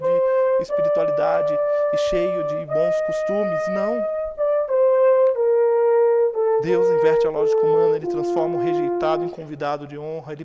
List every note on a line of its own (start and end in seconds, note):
0.00 0.67 C5
0.69 2.68 D5
2.68 4.35 D#5
4.37 4.68 D5
4.68 5.35 C5
5.35 6.34 A#4
6.34 6.66 A4
6.66 7.32 A#4
7.35 8.02 A4
8.02 9.35 F4